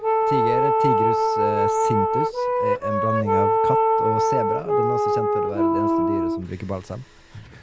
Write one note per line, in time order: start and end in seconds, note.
0.00 2.31 A4
2.32 2.78 B4
2.79 3.23 C#5
3.23 4.62 A4
4.63 5.52 G#4
5.52 6.44 E4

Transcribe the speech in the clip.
Tiger, Tigrus eh, sintus, er en blanding av katt og sebra. Den er også kjent for å være det eneste dyret som bruker balsam.